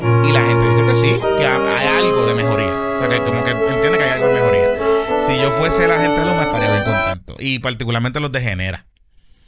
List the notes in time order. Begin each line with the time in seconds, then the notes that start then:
0.00 A#2 C#4 F4 A#4
1.19 G3 D#4 A#4 D#5
1.48 C#4
1.77 G#3 C4 G#4
2.37 C#4 E5
2.98 B3
3.57 A3 A4
4.16 G#3 B3 B4
4.76 A3 C#4 A4
5.08 B3 D4
5.36 C#4 E4
5.64 A3 C#4
5.93 D4 F#5
6.24 C#4
6.54 B3 D5 G5
6.84 C#4 E4 E5